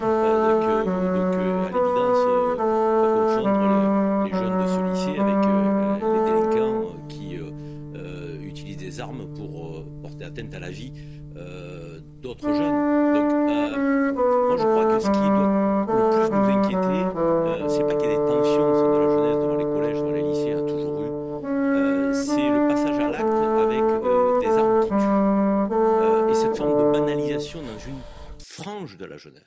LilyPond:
\new Staff \with { instrumentName = "bassoon" } { \time 4/4 \tempo 4 = 70 a4 fis4 b4 a4 | g4 fis4 g4 a4 | d1~ | d2~ d8 d'4. |
cis'8 b8 a8 g4 a8 g8 fis8 | e8 d2.~ d8~ | d4 cis'4 d'4 a4 | b8 a8 g4 a4 d4 | }